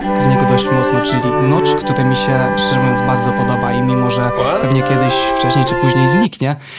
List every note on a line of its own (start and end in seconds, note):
0.00 0.62 G3
0.00 0.30 D4
0.00 0.64 B4
0.00 0.61 G5
0.35 1.20 G4
0.62 1.21 D4
0.62 0.91 C5
0.62 1.81 A5
0.91 1.06 D5
1.07 1.20 E5
1.20 1.80 D3
1.20 1.80 F#4
1.20 1.50 D5
1.52 1.81 A4
1.80 4.47 G3
1.80 3.87 D4
1.80 4.49 B4
1.80 3.87 G5
3.87 5.67 G4
3.87 4.46 D5
4.46 4.76 C4
4.46 6.25 C5
4.46 4.76 E5
4.76 5.04 D4
4.76 5.09 F5
5.04 5.64 E4
5.04 5.67 G5
5.67 6.25 F4
5.67 6.25 A5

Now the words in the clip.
z niego dość mocno, czyli Notch, który mi się szczerze mówiąc bardzo podoba i mimo, że What? pewnie kiedyś wcześniej czy później zniknie,